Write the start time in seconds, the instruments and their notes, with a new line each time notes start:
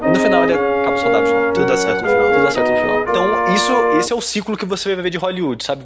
0.00 tuba C4, trombone D#4, horn G#4, trumpet D#5
0.49 trombone C#4, tuba C#4, trumpet F5
1.02 tuba A#3, horn A#4
1.55 tuba F#3, trumpet F#5
2.03 tuba G#3, trombone B3, horn G#4, trumpet F5
2.30 tuba A#3, trombone C#4
2.54 tuba B3, trombone D#4, horn F#4, trumpet D#5
2.81 horn G#4
3.06 tuba A#3, trombone F4, horn A#4, trumpet D5